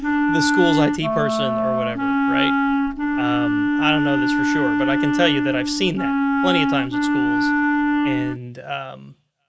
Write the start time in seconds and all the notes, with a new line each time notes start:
0.00 D4
0.99 A3
1.94 C#4
2.96 D4
5.94 C#4
6.89 D4